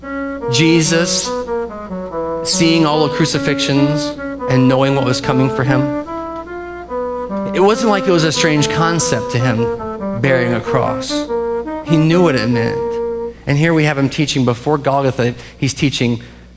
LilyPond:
\new Staff \with { instrumentName = "bassoon" } { \time 4/4 \tempo 4 = 144 cis'4 ais4 fis4 b8 ais8 | gis8 fis8 e4 fis4 b4 | cis'4 d'4 cis'8 b4 cis'8~ | cis'8 a4 d'4 e'4 f'8~ |
f'8 b4 g4 c'4. | b8 a4 b4 c'8 ais8 a8 | g8 f4 ais8 c'8 d'8 ais4 | dis'8 d'8 c'4 ais2 | }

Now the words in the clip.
Jesus seeing all the crucifixions and knowing what was coming for him? It wasn't like it was a strange concept to him bearing a cross, he knew what it meant. And here we have him teaching before Golgotha, he's teaching